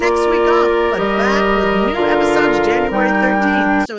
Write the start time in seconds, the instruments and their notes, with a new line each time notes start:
0.00 bassoon A#3, clarinet F4, oboe A#4, flute D5
0.96 bassoon G3, clarinet G4, flute D#5
1.93 bassoon D3, clarinet F4, flute F5
2.90 bassoon G3, clarinet D#4, flute G5
3.38 clarinet D4